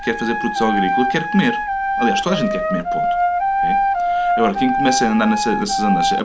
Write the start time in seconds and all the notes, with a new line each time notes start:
0.00 G#5
0.55 G5
1.12 G#5
1.67 G5
2.25 D#5
2.84 F5
3.39 G5
3.94 F5
4.54 G5
5.07 G#5
5.68 G5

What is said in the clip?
quer fazer produção agrícola, quer comer. Aliás, toda a gente quer comer, ponto. Agora, quem começa a andar nessa, nessas andanças é